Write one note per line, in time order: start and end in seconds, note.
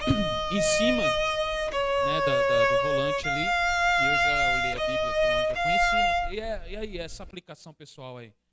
0.00 1.71 D#5
1.72 3.23 C#5
3.23 4.75 F5
4.77 5.53 D#5
5.55 6.31 F5